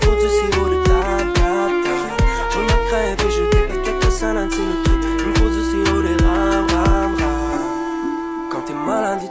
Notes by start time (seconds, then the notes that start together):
0.00 G#4
0.52 F#4
1.05 F4
2.08 A#4
3.17 G#4
3.69 F#4
4.19 E4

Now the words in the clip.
faut du sirop de table, table, table. Je ma crêpe et je dépète quelques salades, c'est le truc. Il me faut du sirop de ram, ram, ram. Quand t'es malade, il